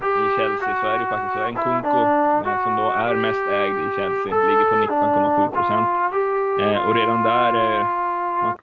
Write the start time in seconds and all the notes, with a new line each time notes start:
0.01 G4
0.60 F#4
1.56 E4
1.83 D4
2.44 F#4
3.06 G4
4.30 A4
4.89 D4
5.54 F4
6.12 G4
6.73 F4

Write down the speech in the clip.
i Chelsea så är det ju faktiskt så. Nkunku, som då är mest ägd i Chelsea, ligger på 19,7 procent. Och redan där, man